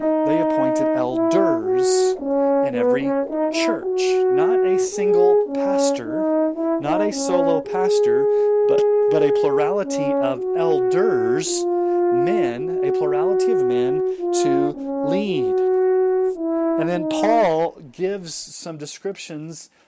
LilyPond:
\new Staff \with { instrumentName = "horn" } { \time 4/4 \tempo 4 = 110 dis'2 e'4 fis'4 | cis'4 b8 cis'8 dis'8 e'8 fis'4~ | fis'4 gis'4 cis'4 dis'4 | e'8 dis'8 cis'4 gis'2~ |
gis'2 cis'4 fis'4~ | fis'4 f'2 fis'4~ | fis'2 f'4 cis'4 | fis'2 e'4 dis'4 | }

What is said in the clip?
They appointed elders in every church, not a single pastor, not a solo pastor, but, but a plurality of elders, men, a plurality of men to lead. And then Paul gives some descriptions